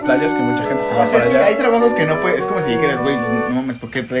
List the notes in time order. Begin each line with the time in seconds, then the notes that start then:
0.00 D4 F#4 F#5
0.59 G#3 B4 E5
1.20 A#3 C#4 C#5
1.77 B3 D4 F#4 D5
2.08 E4 G#4
2.36 F#3 F#4 A#4 C#5
2.66 E3
2.93 B3 B4 D5
3.22 A4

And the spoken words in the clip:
playas, que mucha gente se Ah, va o sea, para sí, allá. hay trabajos que no puede, es como si dijeras, güey, pues, no mames, ¿por qué